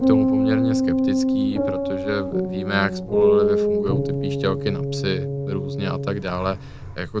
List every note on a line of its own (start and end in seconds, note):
0.00 1.54 C4
1.55 2.31 C#4
2.31 3.08 F#3
3.10 3.87 G#3
3.88 6.19 C#3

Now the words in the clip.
k tomu poměrně skeptický, protože víme, jak spolehlivě fungují ty píšťalky na psy různě a tak dále jako